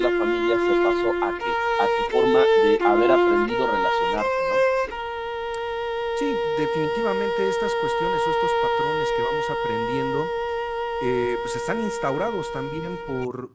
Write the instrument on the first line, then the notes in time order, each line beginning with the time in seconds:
violin
0.00 F4
1.40 A#4
2.11 A4
2.80 F4
3.48 A#4
4.18 C5
4.90 A#4